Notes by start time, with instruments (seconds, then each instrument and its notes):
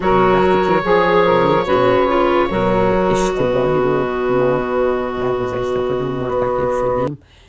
0.00 bassoon F#3, clarinet F#4, saxophone A#4, oboe C#5
0.82 bassoon F3, saxophone G#4, clarinet G#4
1.24 saxophone A#4
1.65 bassoon C#3, clarinet F#4, saxophone B4
2.07 clarinet F4
2.50 bassoon F#3, clarinet F#4, saxophone A#4
3.33 bassoon B2, saxophone B4, oboe D#5
6.28 bassoon B3